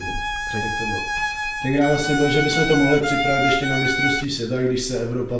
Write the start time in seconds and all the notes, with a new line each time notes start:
0.00 G#5
1.80 F#5
3.02 F5
3.61 F#5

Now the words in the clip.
Jo. Řek. Jak to bylo. Tenkrát vlastně byl, že bychom to mohli připravit ještě na mistrovství světa, když se Evropa